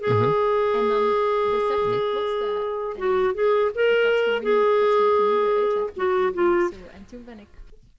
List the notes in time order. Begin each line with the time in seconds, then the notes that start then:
0.00 G#4
2.97 F#4
3.34 G#4
3.74 A#4
4.42 G#4
5.96 F#4
6.33 F4